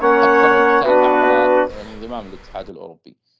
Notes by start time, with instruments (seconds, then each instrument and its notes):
0.00 bassoon A#3, trombone C#4, trumpet C#5, clarinet F#5
0.83 bassoon B3, trombone D4, trumpet F#4, clarinet B4